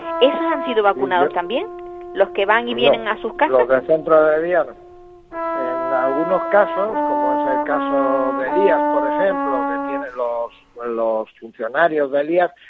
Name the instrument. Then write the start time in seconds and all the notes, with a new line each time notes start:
trombone
0.00 E4
0.78 F4
5.31 E4
6.92 D4
7.66 C#4
8.49 D4
9.27 C#4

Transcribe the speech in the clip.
¿Esos han sido vacunados yo- también? ¿Los que van y vienen a sus casas? Los de centro de día no. En algunos casos, como es el caso de Elías, por ejemplo, que tienen los, los funcionarios de Elías,